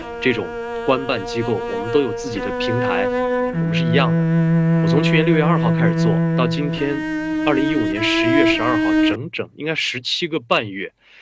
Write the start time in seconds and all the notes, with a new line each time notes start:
0.00 A#3
2.37 B3
3.53 E3
6.78 D#4
7.95 E4
8.53 D#4